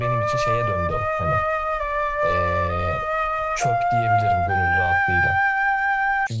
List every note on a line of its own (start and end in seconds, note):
0.00 0.89 D5
0.89 1.79 D#5
1.79 2.68 D5
2.69 3.58 D#5
3.59 4.48 F5
4.48 6.27 G5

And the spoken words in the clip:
benim için şeye döndü o. Hani ee, çöp diyebilirim gönül rahatlığıyla. Çünkü